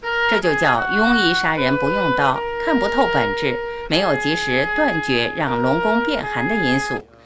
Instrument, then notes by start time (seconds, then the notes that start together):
oboe
0.02 A#4
0.42 G#4
0.77 F#4
1.56 B4
2.33 A#4
3.90 G#4
5.46 A#4
6.22 G#4